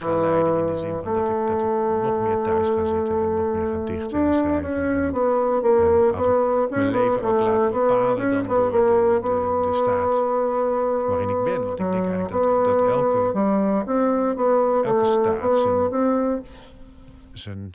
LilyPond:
\new Staff \with { instrumentName = "bassoon" } { \time 4/4 \tempo 4 = 117 e2 a2~ | a1 | d'4 cis'4 b4 ais4 | b4 cis'8 b8 a4 b4 |
cis'8 b8 ais4 b2~ | b2. fis4 | b2 g4 c'4 | b4 a4 b4 c'4 | }